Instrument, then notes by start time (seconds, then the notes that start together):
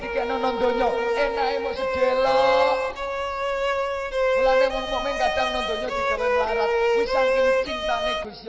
violin
0.00 A#4
1.75 C5
2.95 C#5
4.11 C5
4.69 D#5
5.88 C#5
6.17 B4
6.47 A#4
7.06 C5
7.66 D#5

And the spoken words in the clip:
dikekno nang donya, enake mbok sedelok. Mulane wong mukmin kadang nang donya digawe melarat. Kuwi saking cintane Gusti